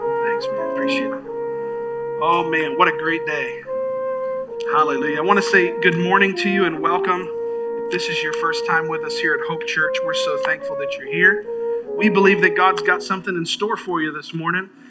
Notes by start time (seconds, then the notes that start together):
0.00 A#4
0.41 C5
1.24 A#4
3.65 C5
4.48 A#4
6.31 F4
6.74 G4
7.16 A#4
9.80 C5
10.59 C#5
11.03 G#4
11.44 A#4
11.84 G#4